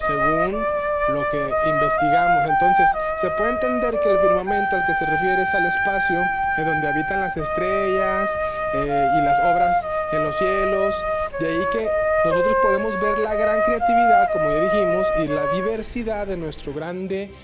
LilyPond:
\new Staff \with { instrumentName = "flute" } { \time 4/4 \tempo 4 = 122 dis''4 d''2 dis''4 | f''4 g''4 dis''2 | d''4 g''2.~ | g''2. dis''4~ |
dis''2 f''2 | dis''2. cis''4 | dis''4 c''4 cis''4 dis''4 | f''4 dis''2 cis''4 | }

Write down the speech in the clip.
según lo que investigamos. Entonces, se puede entender que el firmamento al que se refiere es al espacio en donde habitan las estrellas eh, y las obras en los cielos. De ahí que nosotros podemos ver la gran creatividad, como ya dijimos, y la diversidad de nuestro grande